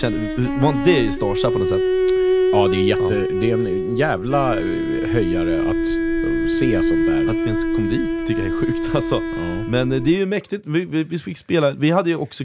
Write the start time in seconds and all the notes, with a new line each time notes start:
0.00 D#4
0.43 C#4
1.17 F#4
4.28 E4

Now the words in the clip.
var inte det ju Starsa på något sätt? Ja, det är, jätte, det är en jävla eh, höjare att eh, se sånt där. Att vi ens kom dit tycker jag är sjukt alltså. Men eh, det är ju mäktigt, vi, vi, vi fick spela, vi hade ju också